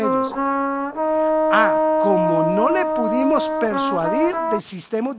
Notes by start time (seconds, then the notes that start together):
0.00 C4
0.34 C#4
0.94 D#4
3.70 C#4
4.02 D#4
4.31 E4